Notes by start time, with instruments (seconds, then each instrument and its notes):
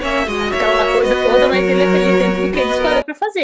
0.00 cello A#3, viola C#4, violin C#5 E5
0.26 cello G#3, viola F#4, violin D#5
0.51 cello A#3, violin C#5 E5
1.01 cello B3, violin B4 D#5
1.51 cello F#3, violin A#4 C#5
2.53 cello B3, violin B4 D#5
2.78 violin A#4